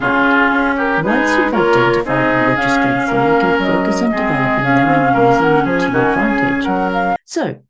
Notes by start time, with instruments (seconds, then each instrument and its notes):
0.00 bassoon C#3, clarinet C#4, oboe F4, flute G#4
0.50 bassoon C#4
0.76 oboe G4, flute A#4
1.02 bassoon G#3, clarinet D#4, oboe G#4, flute B4
1.51 bassoon A#3, clarinet F4, oboe A#4, flute C#5
2.04 bassoon C4, clarinet D#4, oboe G#4, flute D#5
2.55 clarinet C#4, bassoon C#4, flute F5
3.07 bassoon A#3, oboe A#4
3.58 bassoon F#3, flute D#5
4.11 bassoon G#3, clarinet C4, oboe G#4
4.62 bassoon C#4, clarinet C#4, flute F5
4.85 bassoon C4
5.13 bassoon A#3, oboe A#4
5.41 flute F#5
5.64 bassoon F3, oboe G#4, flute G#5
5.91 bassoon D#3, oboe F#4
6.16 bassoon C#3, oboe G#4
6.63 bassoon F#3, oboe A#4, flute F#5
6.93 flute F5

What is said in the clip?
that. Once you've identified what your strengths are, you can focus on developing them and using them to your advantage. So,